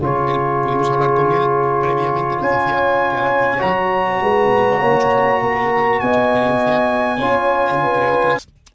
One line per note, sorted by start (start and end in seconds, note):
0.00 2.40 C#3
0.00 3.58 F4
0.00 2.40 G#4
0.00 2.42 C#5
2.40 3.60 C#4
2.40 4.20 C#5
2.40 3.61 G#5
3.58 4.20 F#3
3.58 7.18 F#4
3.58 5.99 A#5
4.20 4.80 G#3
4.20 4.79 B4
4.79 6.00 A#3
4.79 5.39 C#5
5.42 6.02 A#4
5.99 7.21 B3
5.99 7.17 D#5
5.99 8.39 G#5
7.17 8.39 C#4
7.17 8.39 F4
7.17 7.78 C#5
7.82 8.39 B4